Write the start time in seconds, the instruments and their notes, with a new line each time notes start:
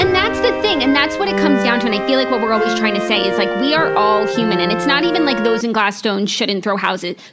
0.00 double bass C4, horn D#4, trumpet G4, clarinet C5
0.62 double bass G#3, trumpet C5
1.24 double bass G3, horn G4, trumpet B4, clarinet D5
1.86 double bass C4, trumpet C5, clarinet D#5
2.49 double bass A3, horn F4, clarinet F5
2.79 clarinet D#5
3.12 double bass A#3, trumpet A#4, clarinet D5
3.76 double bass D#3, horn G4, clarinet C5
4.33 double bass F3, horn F4, trumpet A4
4.98 double bass A#3, trumpet A#4, clarinet C#5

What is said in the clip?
and that's the thing. And that's what it comes down to. And I feel like what we're always trying to say is like, we are all human. And it's not even like those in glass stones shouldn't throw houses,